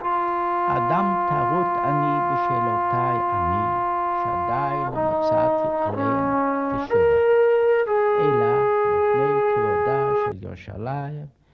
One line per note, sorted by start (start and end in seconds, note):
0.00 4.92 F4
4.94 5.92 D#4
5.93 6.89 C#4
6.89 7.86 A#4
7.86 10.32 G#4